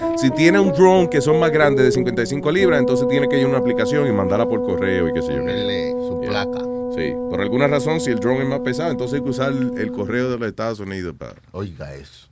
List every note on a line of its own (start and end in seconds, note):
0.00 0.29 E4
0.29 0.61 D#4
0.64 0.95 C#4
0.95 1.27 B3
1.27 1.59 A#3
1.61 1.93 G#3
1.93 2.57 F#3
2.59 10.35 B3